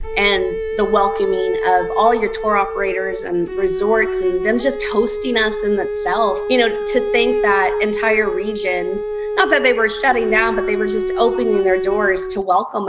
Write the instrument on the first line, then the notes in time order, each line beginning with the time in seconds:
viola
0.03 A4
3.47 F#4
4.59 G#4
10.08 F#4